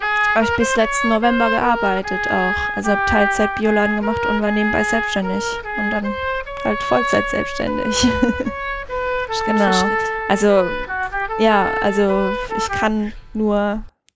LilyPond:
\new Staff \with { instrumentName = "oboe" } { \time 4/4 \tempo 4 = 149 gis'4 ais'8 c''8 cis''4 c''4 | ais'4 gis'2 g'4~ | g'4 gis'4 ais'4 gis'4~ | gis'4 ais'4 gis'4 c''4 |
cis''2. b'4~ | b'4 cis''4 b'4 a'4~ | a'2 b'4 fis'8 g'8 | a'2 b'4 a'8 g'8 | }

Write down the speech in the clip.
habe ich bis letzten November gearbeitet auch. Also habe Teilzeit Bioladen gemacht und war nebenbei selbstständig und dann halt Vollzeit selbstständig. Schritt genau. Also ja, also ich kann nur